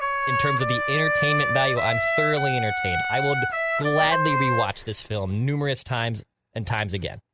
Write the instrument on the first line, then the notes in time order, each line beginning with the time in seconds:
trumpet
0.00 C#5
0.59 D5
1.76 E5
2.36 F#5
3.52 E5
3.83 D5
4.10 C5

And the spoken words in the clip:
in terms of the entertainment value, I'm thoroughly entertained. I would gladly rewatch this film numerous times and times again.